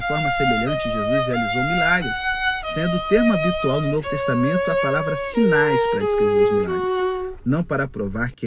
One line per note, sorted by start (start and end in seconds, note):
0.00 0.66 F5
0.66 1.33 D#5
1.33 1.99 F5
2.01 2.63 F#5
2.63 3.96 D#5
4.02 5.33 C#5
5.33 6.00 A#4
6.00 6.66 G#4
6.67 7.33 F#4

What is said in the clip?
forma semelhante, Jesus realizou milagres, sendo o termo habitual no Novo Testamento a palavra sinais para descrever os milagres. Não para provar que